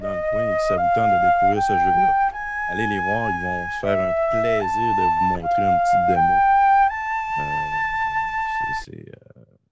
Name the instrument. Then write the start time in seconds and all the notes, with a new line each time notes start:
flute
0.00 D#5
0.77 F5
1.55 G5
2.31 G#5
3.83 E5
4.59 A5
5.42 F5
6.15 G5
6.89 A5